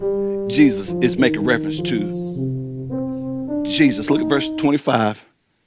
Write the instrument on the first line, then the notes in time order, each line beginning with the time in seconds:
tuba
0.00 G3
0.87 F3
1.18 D#3
1.77 F3
2.35 C3
2.90 C4
3.47 D4
4.08 D#4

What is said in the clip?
Jesus, is making reference to Jesus. Look at verse 25.